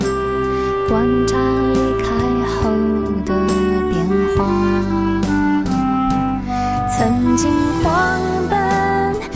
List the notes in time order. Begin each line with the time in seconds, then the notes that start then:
0.00 G4
3.25 F#4
4.06 G4
4.44 F4
4.85 E4
5.24 D4
5.63 C4
6.43 B3
7.21 E4